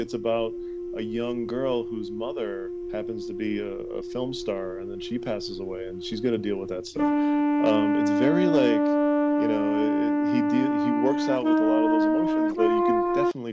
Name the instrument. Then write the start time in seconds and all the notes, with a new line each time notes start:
saxophone
0.00 F4
6.93 D4
11.40 D#4
12.54 F4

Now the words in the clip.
it's about a young girl whose mother happens to be a, a film star and then she passes away and she's got to deal with that stuff um, it's very like you know it, he de- he works out with a lot of those emotions but you can definitely